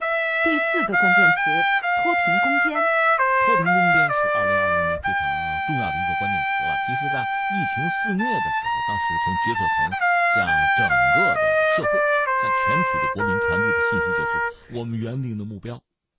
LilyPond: \new Staff \with { instrumentName = "trumpet" } { \time 4/4 \tempo 4 = 132 e''2 f''4 g''4 | f''2 e''4 c''4 | f''4 d''2 g''4~ | g''1~ |
g''2 a''4 ais''4~ | ais''4 a''8. g''16 f''4 g''4 | f''4 dis''4 d''4 c''4~ | c''4 ais'2. | }